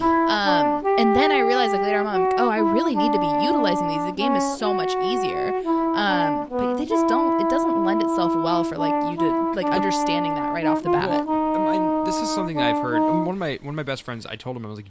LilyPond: \new Staff \with { instrumentName = "saxophone" } { \time 4/4 \tempo 4 = 144 e'4 d'4 g'2~ | g'4 fis'4 e'4 d'4~ | d'2 cis'4 fis'4~ | fis'4. e'4 d'4 b8~ |
b8 e'2.~ e'8~ | e'4 d'4 e'4 d'4~ | d'4. dis'8 f'8 d'8 dis'4~ | dis'2 d'4 dis'4 | }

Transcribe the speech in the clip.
Um, and then I realized like later on, I'm like, oh, I really need to be utilizing these. The game is so much easier. Um, but they just don't. It doesn't lend itself well for like you to like understanding that right off the bat. Well, um, and this is something that I've heard. Um, one of my one of my best friends, I told him I was like,